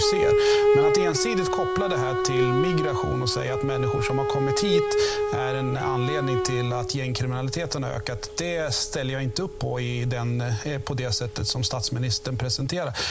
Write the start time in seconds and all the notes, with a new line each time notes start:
0.00 G#4
1.14 F#4
3.46 G#4
5.80 F#4
6.92 G#4